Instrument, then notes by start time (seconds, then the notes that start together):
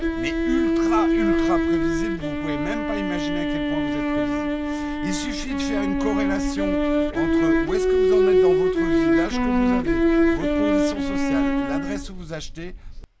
viola
0.00 E4
2.20 D4
5.48 C#4
6.56 D4
7.15 E4
7.67 F#4
8.75 E4
9.30 B3
9.85 E4
10.40 D4
10.95 C#4